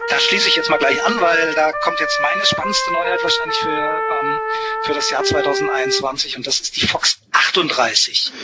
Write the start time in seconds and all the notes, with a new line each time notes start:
0.00 A#4
1.72 D5
2.61 C5
3.04 A#4
3.47 A4
5.19 G4